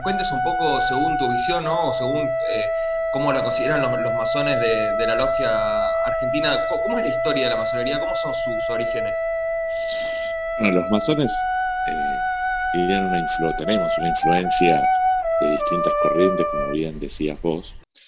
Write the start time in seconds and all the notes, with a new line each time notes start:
0.00 F#5
1.61 E5
11.21 F#5
13.62 E5
13.99 F#5
14.20 G5
14.43 F#5
15.22 E5
15.59 D5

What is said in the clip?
cuentes un poco según tu visión, ¿no? O según eh, cómo la consideran los, masones de, la logia argentina. ¿Cómo, es la historia de la masonería? ¿Cómo son sus orígenes? Bueno, los masones tienen una tenemos una influencia de distintas corrientes, como bien decías vos,